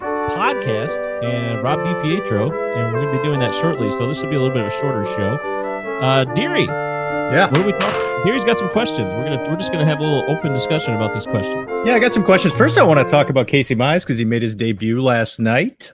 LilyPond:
<<
  \new Staff \with { instrumentName = "trumpet" } { \time 4/4 \tempo 4 = 144 d''2. e''4 | d''2 e''4 c''4 | d''4 e''2. | d''4. e''4. d''4 |
f''2 e''4 f''4 | d''4 g''2 gis''4 | g''4 f''2 dis''4 | f''8 dis''8 cis''2 c''4 | }
  \new Staff \with { instrumentName = "horn" } { \time 4/4 a'4 b'8 c''8 d''4. c''8~ | c''4 b'2 a'4 | g'2 c''2~ | c''4 b'4 a'8 g'8 f'4 |
d''2 c''2 | ais'2. c''4 | g'4 c''4 ais'8 gis'8 g'4 | f'2 ais'4 a'4 | }
  \new Staff \with { instrumentName = "trombone" } { \time 4/4 fis'4 g'2. | a'4 g'4 e'2 | d'4 c'4 g'4 a'4~ | a'4 d'4 cis'4 d'4 |
a'2 g'4 f'4~ | f'4 dis'2.~ | dis'2 d'4 dis'4 | c'4 ais8 c'8 cis'8 dis'8 f'4 | }
  \new Staff \with { instrumentName = "tuba" } { \time 4/4 d'4 g8 a8 b4 c'4 | f4 g4 gis4 a4 | b4 c'4. b8 a8 g8 | fis4 g4 a4 d4~ |
d4 d'4 c'8 ais8 a4 | ais4 dis4 dis'8 d'8 c'4 | ais4 gis4 ais4 c'4 | a4 ais4 ais,4 f4 | }
>>